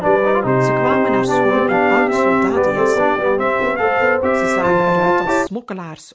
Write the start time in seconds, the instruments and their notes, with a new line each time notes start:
0.00 tuba G3, trombone D4, horn B4, trumpet D5
0.24 trombone D#4
0.34 trombone F4
0.43 tuba C3, trombone D#4, horn G4, trumpet C5
0.89 tuba C4
1.26 tuba B3, trombone D4, trumpet D5
1.49 trombone C4
1.68 trombone D4, trumpet F5
2.09 trombone C4, tuba C4, trumpet E5
2.54 tuba G3, trombone B3, trumpet D5
2.75 tuba A3, trombone C4
2.94 tuba B3, trombone D4
3.17 tuba G3, trombone B3
3.37 trombone C4, tuba C4, trumpet E5
3.61 tuba B3
3.76 tuba A3, trombone A4, horn C5, trumpet F5
4.00 tuba B3
4.22 tuba C4, trombone G4, trumpet E5
4.61 tuba F3, trombone F4, trumpet A5
5.03 tuba F4
5.25 tuba E4, trombone G4, horn C#5